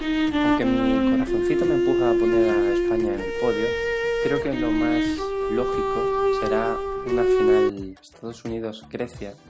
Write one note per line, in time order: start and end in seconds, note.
0.00 0.32 D#4
0.32 0.60 D4
0.60 1.25 C4
1.27 3.18 F4
3.18 4.47 A#4
4.52 5.17 D#4
5.18 7.07 G4
7.07 7.69 F#4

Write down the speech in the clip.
Aunque mi corazoncito me empuja a poner a España en el podio, creo que lo más lógico será una final Estados Unidos-Grecia,